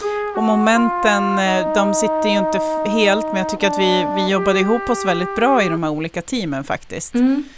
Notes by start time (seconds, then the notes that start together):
0.00 G#4
0.35 F#4
0.75 F4
1.44 D#4
3.59 D4
4.32 G4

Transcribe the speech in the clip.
Och momenten, de sitter ju inte helt, men jag tycker att vi, vi jobbade ihop oss väldigt bra i de här olika teamen faktiskt.